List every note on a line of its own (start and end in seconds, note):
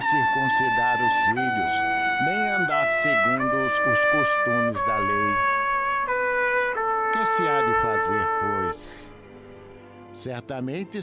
0.00 1.35 A5
1.35 2.70 F#5
2.70 3.37 E5
3.39 4.73 D5
4.74 6.07 C#5
6.07 6.74 B4
6.75 8.78 A4